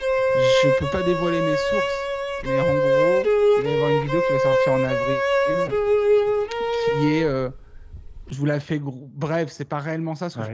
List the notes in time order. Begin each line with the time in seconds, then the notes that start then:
0.00 C5
0.81 C#5
2.45 C5
3.24 G#4
3.64 A#4
4.08 C5
4.88 C#5
5.69 G#4
6.47 A#4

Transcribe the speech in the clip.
je peux pas dévoiler mes sources, mais en gros, il va y avoir une vidéo qui va sortir en avril, qui est, euh, je vous la fais bref, c'est pas réellement ça, parce que je Ouais.